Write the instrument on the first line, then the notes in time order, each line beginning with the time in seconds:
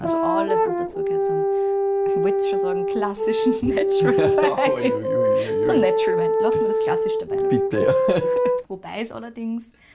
horn
0.02 E4
0.47 A4
0.66 F4
0.93 G4
3.17 A4
3.64 G4
4.55 C5
4.78 B4
5.02 C5
5.45 A4
7.27 G4
7.73 C5
8.17 B4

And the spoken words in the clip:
Also alles, was dazu gehört zum, ich wollte schon sagen, klassischen Natural Wein. Ui, ui, ui, ui, ui. Zum Natural Wein. Lassen wir das klassischste Wein. Bitte, ja. Wobei es allerdings